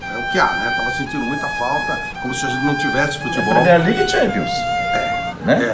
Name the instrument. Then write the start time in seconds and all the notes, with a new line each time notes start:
violin
0.00 G5
1.06 G#5
2.14 G5
3.19 G#5
3.74 F#5
4.27 F5